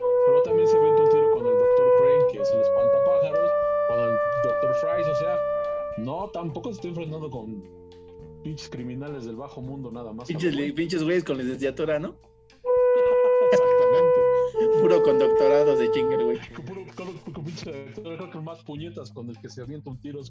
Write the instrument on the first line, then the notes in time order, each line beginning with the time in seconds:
horn
0.00 B4
0.47 A4
1.39 B4
2.36 C#5
3.30 D5
6.11 A4
12.64 B4
14.54 A4